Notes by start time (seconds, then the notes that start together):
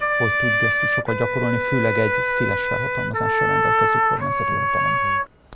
0.00 D5
1.06 B4
3.13 A4
4.20 C#5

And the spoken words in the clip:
hogy tud gesztusokat gyakorolni, főleg egy széles felhatalmazással rendelkező kormányzati hatalom. Hmm.